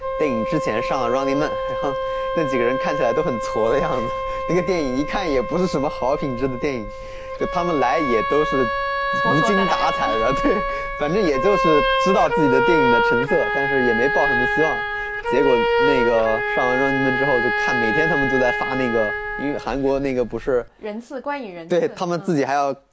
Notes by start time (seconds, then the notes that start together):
0.00 C5
7.39 C#5
11.32 C5
12.29 A#4
13.27 G#4
15.24 A#4
16.24 G#4